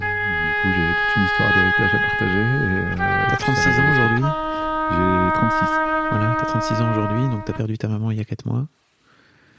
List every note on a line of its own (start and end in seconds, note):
0.00 2.96 G#4
2.98 3.40 G4
3.40 4.20 G#4
4.20 7.58 D#4